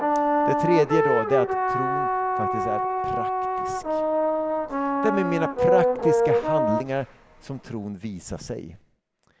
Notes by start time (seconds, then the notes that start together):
0.00 D4
0.89 A4
1.28 G4
1.48 F#4
3.83 D#4
4.69 C#4
5.55 B3
6.01 A#3
6.41 D#4